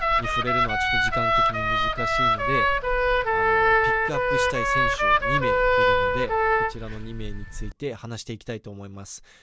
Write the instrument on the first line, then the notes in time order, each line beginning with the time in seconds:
oboe
0.00 E5
0.23 D#5
0.46 E5
0.68 F#5
1.11 E5
1.52 D#5
1.96 E5
2.37 C#5
2.82 B4
3.25 A4
4.12 B4
4.53 C#5
4.98 D5
5.21 C#5
5.40 B4
6.28 A4